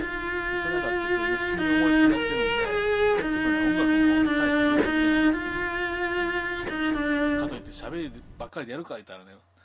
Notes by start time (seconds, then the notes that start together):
0.00 F4
1.58 D#4
2.12 A#4
2.65 G#4
3.21 D#4
4.25 D4
4.84 D#4
5.32 F4
6.69 D#4
6.94 D4